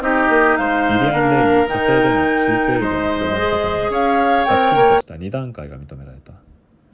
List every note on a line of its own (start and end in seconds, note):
0.00 0.28 C4
0.00 1.11 D#4
0.00 0.58 G4
0.00 0.56 D#5
0.29 0.56 A#3
0.56 1.12 G#3
0.56 1.12 C5
0.56 1.67 F5
1.11 1.66 A#3
1.11 1.66 D4
1.11 2.79 A#4
1.66 2.78 D#3
1.66 3.34 D#4
1.66 2.79 G5
2.80 3.89 G#3
2.80 3.91 C5
2.80 3.92 D#5
3.36 4.46 G#4
3.89 4.45 C#4
3.89 5.01 C#5
3.89 4.45 F5
4.45 4.74 C4
4.45 5.01 A#4
4.45 5.00 G5
4.75 5.01 A#3